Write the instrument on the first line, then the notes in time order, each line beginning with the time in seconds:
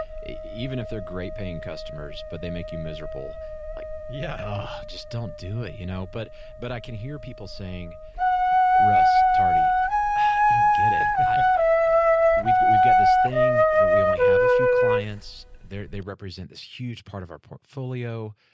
flute
0.00 D#5
8.17 F#5
9.87 G#5
11.15 F#5
11.57 E5
12.43 F#5
13.31 D#5
14.17 B4